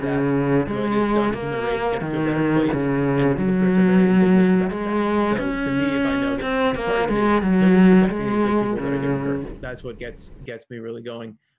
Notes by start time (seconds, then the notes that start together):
0.00 C#3
0.66 G#3
1.33 A#3
2.01 D#3
2.72 C#3
3.37 F#3
4.70 G#3
5.37 C#4
6.41 C4
6.75 A#3
7.08 G#3
7.41 F#3
8.09 G#3
8.76 C#3